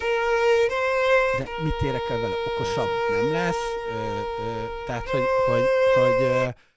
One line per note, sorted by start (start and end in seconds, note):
0.00 0.69 A#4
0.69 1.41 C5
1.46 5.06 A#4
5.06 6.47 C5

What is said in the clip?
de mit érek el vele? Okosabb Persze. nem lesz, ö, ö, tehát, hogy, hogy, hogy ö,